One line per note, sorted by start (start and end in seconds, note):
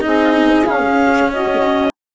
0.00 0.67 C4
0.00 0.63 D#4
0.00 1.30 G#4
0.00 0.64 D#5
0.66 1.90 C#4
0.66 1.31 F5
1.30 1.90 F#4
1.30 1.90 D#5